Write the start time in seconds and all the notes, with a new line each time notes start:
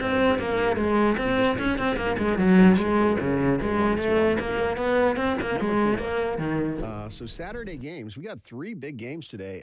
0.00 C4
0.39 A#3
0.76 G#3
1.17 C4
1.58 C#4
1.78 C4
1.96 A#3
2.18 G#3
2.37 F#3
2.77 G#3
3.20 C#3
3.61 G#3
3.97 A3
4.39 A#3
4.77 B3
5.16 C4
5.41 A#3
5.59 G#3
5.98 A#3
6.37 D#3